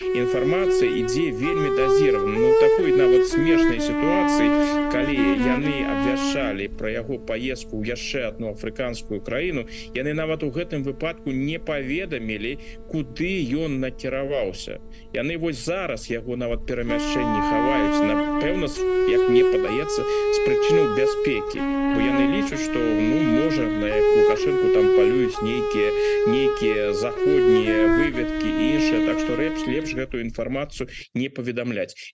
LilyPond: \new Staff \with { instrumentName = "viola" } { \time 4/4 \tempo 4 = 64 fis'4. g'4 a'8 fis'8 e'8 | d'4. cis'16 b16 cis'4 a4~ | a1~ | a1~ |
a2 d'2 | fis'4 gis'2 cis'4 | dis'4. gis'8 fis'4 gis'4~ | gis'4 fis'8 e'8 dis'2 | }